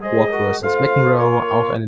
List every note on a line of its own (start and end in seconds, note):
0.00 0.60 G#3
0.00 0.30 G#4
0.00 0.29 C5
0.00 0.61 D#5
0.29 0.61 F#4
0.29 0.59 A#4
0.61 1.17 A3
0.61 1.76 F4
0.61 1.20 C5
0.61 1.18 F5
1.17 1.76 A#3
1.17 1.76 A#4
1.17 1.76 C#5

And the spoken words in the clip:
Borg vs. McEnroe, auch eine